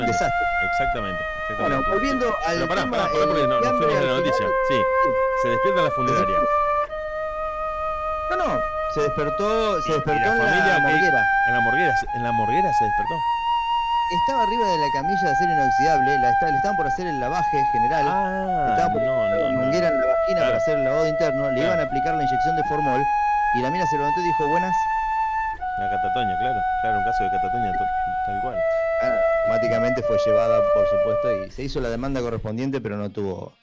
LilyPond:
\new Staff \with { instrumentName = "flute" } { \time 4/4 \tempo 4 = 61 f''4 dis''2 d''4 | c''2 d''4 dis''4~ | dis''2~ dis''16 g''4.~ g''16~ | g''16 gis''4 ais''2 g''8.~ |
g''4~ g''16 gis''4. fis''8 e''8.~ | e''2~ e''16 fis''8. gis''4 | a''2 fis''2~ | fis''4 e''4. d''4. | }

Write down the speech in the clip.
Un desastre. Exactamente. exactamente. Bueno, volviendo al Pero pará, tema, pará, pará, porque no, nos fuimos de la noticia. final- Sí, Sí. se despierta en la funeraria. No, no, se despertó, se Y- y despertó en la que- morguera. En la morguera, en la morguera se despertó. Estaba arriba de la camilla de acero inoxidable, la está- le estaban por hacer el lavaje general. Ah, estaban por no, no, la no, manguera no. en la vagina Claro. para hacer el lavado interno, le Claro. iban a aplicar la inyección de formol y la mina se levantó y dijo, buenas, Una catatoña, claro. Claro, un caso de catatoña to- tal cual. Ah, automáticamente fue llevada, por supuesto, y se hizo la demanda correspondiente, pero no tuvo,